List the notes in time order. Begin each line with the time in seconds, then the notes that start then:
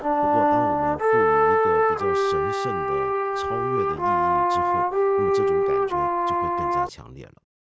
0.00 D4
0.98 A4
1.99 G4
3.96 F4
4.91 G4
5.90 F4